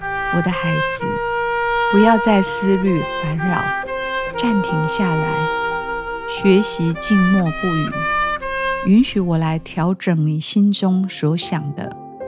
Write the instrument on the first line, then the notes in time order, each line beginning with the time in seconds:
oboe
0.00 G4
0.51 C5
0.99 A#4
2.86 C5
3.38 G4
3.86 C5
4.33 A#4
6.94 D5
7.44 D#5
7.90 D5
8.40 C5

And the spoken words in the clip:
：“我的孩子，不要再思虑烦扰，暂停下来，学习静默不语，允许我来调整你心中所想的，